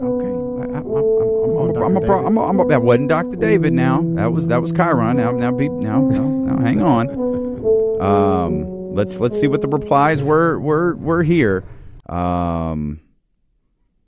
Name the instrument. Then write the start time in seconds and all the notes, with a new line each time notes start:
tuba
0.00 B3
0.88 A3
2.52 B3
3.40 E3
5.09 B3
5.91 C4
6.76 C#4
7.16 B3
7.62 A3
8.02 G#3
8.46 F#3
9.29 G#3
10.14 C#3